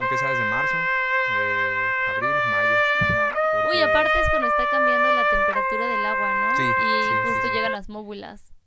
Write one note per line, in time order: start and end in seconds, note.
0.00 2.21 C5
2.21 3.32 D5
3.33 4.41 D#5
4.41 5.52 D5
5.54 7.75 C5